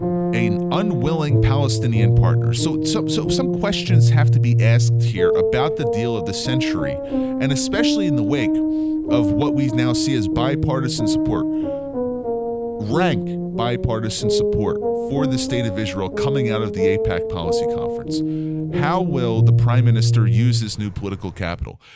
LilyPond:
\new Staff \with { instrumentName = "tuba" } { \time 4/4 \tempo 4 = 93 f2 a,4 ais,4 | dis4 f4 ais,2 | a4 ais4 dis'8 cis'8 c'4 | d'4 dis'4 d'4 dis'4 |
dis4 dis'4 cis'8 b8 ais4 | f4 fis4 gis4 ais8 c'8 | cis'4 gis4 a4 ais4 | dis4 f4 ais,2 | }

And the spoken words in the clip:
an unwilling Palestinian partner. So, so, so some questions have to be asked here about the deal of the century, and especially in the wake of what we now see as bipartisan support, rank bipartisan support for the state of Israel coming out of the AIPAC policy conference. How will the prime minister use his new political capital?